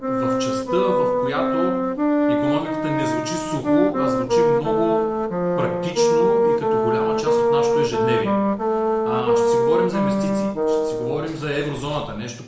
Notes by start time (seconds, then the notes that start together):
0.00 C4
0.65 B3
1.33 C4
1.96 D4
2.63 D#4
3.63 D4
3.92 C4
4.28 A#3
4.63 A3
5.29 F3
5.94 A#3
6.59 A3
7.23 A#3
7.91 A3
8.23 G3
8.57 A3
9.24 A#3
9.91 G3
10.53 D#3